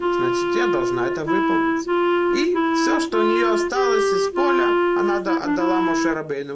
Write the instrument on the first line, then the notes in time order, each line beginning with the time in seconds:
clarinet
0.00 F4
1.24 E4
1.84 F4
2.52 E4
3.09 F4
3.72 G4
4.32 F4
5.24 E4
5.43 D4
5.57 E4